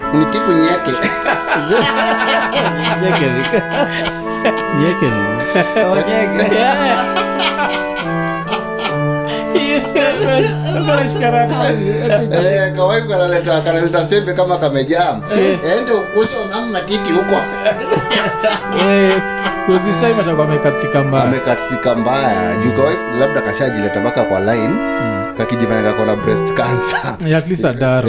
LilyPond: <<
  \new Staff \with { instrumentName = "trumpet" } { \time 4/4 \tempo 4 = 71 a'4 b'4 cis''4 b'4~ | b'4 cis''4 d''4 b'4 | a'4 b'8 cis''8 d''4 e''4 | fis''1~ |
fis''2 d''2 | b'4 a'4 b'4 cis''4 | d''4 e''4 cis''2 | fis''4 e''4 d''4 cis''4 | }
  \new Staff \with { instrumentName = "oboe" } { \time 4/4 e'2 a'4 gis'4~ | gis'4 a'2 g'8 fis'8 | e'4 fis'8 g'8 a'2~ | a'1~ |
a'1 | g'4 a'4 g'2 | a'4 b'4 a'2~ | a'4 ais'4 b'4. ais'8 | }
  \new Staff \with { instrumentName = "horn" } { \time 4/4 cis'4 e'2.~ | e'2 d'2 | cis'4 d'8 e'8 a8 d'4 cis'8 | d'1~ |
d'1~ | d'2. e'4 | a4 e'2. | d'4 e'4 fis'4 g'8 fis'8 | }
  \new Staff \with { instrumentName = "double bass" } { \time 4/4 a4 gis4 a4 e4~ | e4 a8 g8 fis4 g4~ | g4 fis8 e8 fis8 d8 a4 | d1~ |
d2 fis2 | g4 fis4 g4 fis8 e8 | fis4 gis4 a2 | d'4 cis'4 b4 e8 fis8 | }
>>